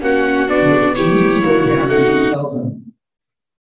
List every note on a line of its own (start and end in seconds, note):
0.00 0.48 A#3
0.00 0.47 C#4
0.00 0.95 F#4
0.00 0.49 F#5
0.47 1.42 B3
0.47 0.94 D4
0.47 0.94 D5
0.94 1.88 E4
0.94 1.43 G4
0.94 1.88 C#5
1.42 1.88 A#3
1.42 2.34 F#4
1.88 2.34 A3
1.88 2.34 D#4
1.88 2.34 F#5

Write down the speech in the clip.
He goes, Jesus goes down there and he tells him,